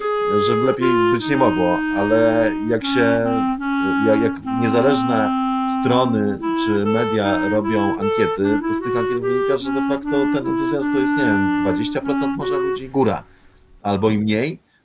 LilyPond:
\new Staff \with { instrumentName = "clarinet" } { \time 4/4 \tempo 4 = 150 gis'2 f'4 dis'4~ | dis'2. cis'4 | c'4 cis'2 c'4~ | c'1 |
e'4 a'4 dis'4 e'4 | a'4 d'8 e'8 fis'4 g'4 | cis'4 d'4 e'4 d'4~ | d'2 cis'4 fis'4 | }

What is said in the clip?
że lepiej być nie mogło, ale jak się, jak, jak niezależne strony czy media robią ankiety, to z tych ankiet wynika, że de facto ten entuzjazm to jest, nie wiem, 20% może ludzi, góra, albo i mniej,